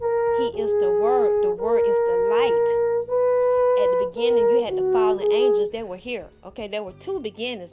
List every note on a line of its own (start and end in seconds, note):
0.00 0.52 A#4
0.54 1.57 G#4
1.58 3.08 A#4
3.08 4.11 B4
4.15 4.67 A#4
4.68 5.19 F#4
5.19 5.71 G#4